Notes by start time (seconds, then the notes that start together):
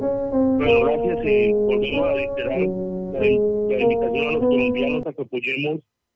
0.00 C#4
0.31 C4
0.65 A#3
1.23 G#3
1.92 C#4
2.54 F#3
3.18 G#3
3.80 A#3
4.40 B3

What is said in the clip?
Bueno, gracias y volvemos a reiterar la, invitación a los colombianos a que apoyemos